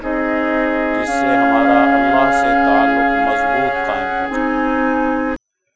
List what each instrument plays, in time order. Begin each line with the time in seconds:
0.00 bassoon C4, clarinet D#4, oboe G#4, flute D#5
1.05 bassoon C#4, clarinet C#4, flute F5
2.14 bassoon C#3
3.24 bassoon C#4
3.73 flute F#5
4.28 bassoon C4, clarinet D#4, flute G#5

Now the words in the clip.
جس سے ہمارا اللہ سے تعلق مضبوط قائم ہو جائے۔